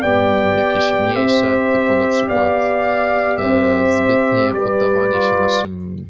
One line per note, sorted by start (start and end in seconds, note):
0.00 1.15 B3
0.00 5.12 G4
0.00 1.13 D5
0.00 1.15 G5
1.14 2.28 C4
1.14 2.27 C5
1.14 2.28 E5
2.28 3.42 B3
2.28 3.41 D5
2.28 3.37 F5
3.37 4.52 C4
3.37 4.54 C5
3.37 4.50 E5
4.52 5.65 G3
4.52 5.65 B4
4.52 5.65 D5
5.12 5.65 F4